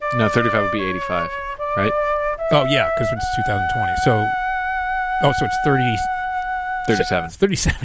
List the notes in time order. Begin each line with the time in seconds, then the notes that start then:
0.00 D5
0.77 C#5
1.58 D5
2.37 E5
3.15 F#5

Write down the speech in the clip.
No, thirty five would be eighty five, right? Oh yeah, because it's 2020. So, oh, so it's 30. 37. It's 37.